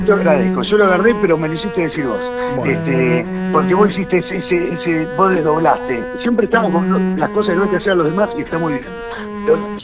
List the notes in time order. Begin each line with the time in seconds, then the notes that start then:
0.00 F#3
0.66 G#3
1.28 A#3
1.97 B3
2.60 E3
3.24 F#3
3.91 B3
6.52 F#3
7.19 G#3
7.81 A#3
8.49 B3
8.83 A#3
9.16 G#3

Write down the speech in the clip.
te agradezco, yo lo agarré, pero me lo hiciste decir vos. Bueno. Este, porque vos hiciste ese, ese, ese- vos desdoblaste. Siempre estamos con las cosas que no hay que hacer a los demás y está muy bien. Pero,